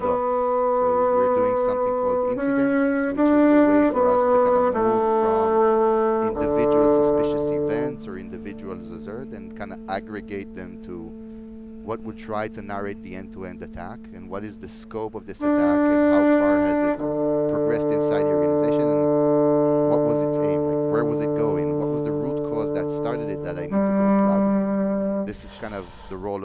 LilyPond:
\new Staff \with { instrumentName = "bassoon" } { \time 4/4 \tempo 4 = 76 b2. cis'4 | d'4 b4 a2 | d2 a2~ | a1~ |
a2.~ a8 d'8~ | d'4. d2~ d8~ | d1~ | d2 g2 | }